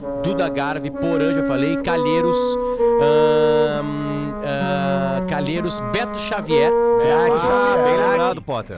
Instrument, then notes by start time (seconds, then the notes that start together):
bassoon
0.00 C#3
0.92 C#4
1.84 B3
2.77 A#3
3.68 G#3
4.58 F#3
5.54 G#3
6.48 A#3
7.39 B3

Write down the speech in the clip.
Duda Garve, Porã, já falei, Calheiros, uh, uh, Calheiros, Beto Xavier. Beto ah, Xavier. Bem lembrado, Potter.